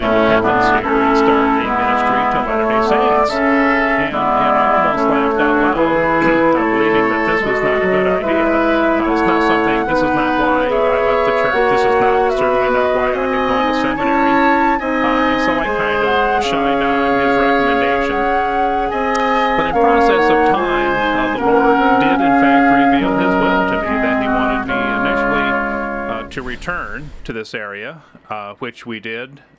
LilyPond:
<<
  \new Staff \with { instrumentName = "flute" } { \time 4/4 \tempo 4 = 73 e'4 a'4 b'4 cis''8 d''8 | e''4 d''4 cis''4 b'4 | cis''4 dis''4 e''4 fis''4~ | fis''4 e''4 fis''4 e''8 dis''8 |
gis''4 a''4 gis''4. fis''8 | f''2 fis''4 gis''4 | f''8 fis''8 gis''4 fis''4 f''4 | dis''2 cis''2 | }
  \new Staff \with { instrumentName = "oboe" } { \time 4/4 cis'8 d'8 e'2. | a'4 e'4. fis'8 gis'4 | a'2 b'4 cis''4 | b'4 cis''2 b'4 |
dis''4 cis''4 dis''4 c''4 | cis''2. dis''4 | cis''4 c''4 ais'4 gis'4 | ais'4 gis'8 fis'8 f'2 | }
  \new Staff \with { instrumentName = "clarinet" } { \time 4/4 a8 b8 cis'4 b4 a8 b8 | cis'4 b4 cis'8 d'8 e'4~ | e'4 fis'4 e'2 | dis'4 gis'4 fis'2~ |
fis'8 dis'8 e'4 dis'4 gis'4~ | gis'1 | cis'8 dis'8 f'8 dis'8 cis'2~ | cis'4 c'4 gis2 | }
  \new Staff \with { instrumentName = "bassoon" } { \time 4/4 a,4 a4 gis4 a4 | cis4 gis4 a4 e4 | a4 gis8 fis8 gis4 a4 | b2 ais4 b4 |
c'4 cis'4 c'4 gis4 | cis'2. c'4 | ais4 gis4 ais8 c'8 cis'4 | fis4 gis4 cis2 | }
>>